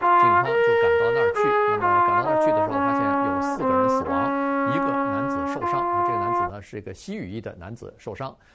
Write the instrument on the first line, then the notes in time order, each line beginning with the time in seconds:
trombone
0.01 F4
0.45 A#4
1.34 G#4
1.80 F4
2.24 D#4
2.69 C#4
3.60 C4
4.06 C#4
5.61 F4